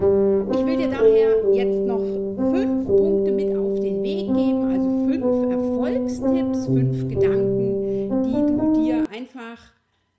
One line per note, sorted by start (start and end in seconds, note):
0.00 0.45 G3
0.49 0.96 C4
0.97 1.42 A3
1.42 2.37 G3
2.37 2.85 C4
2.87 4.27 G3
4.27 5.20 C4
5.20 6.16 B3
6.21 6.67 C4
6.67 7.14 C3
7.15 8.10 G3
8.10 8.33 C4
8.33 8.56 D4
8.58 9.05 D#4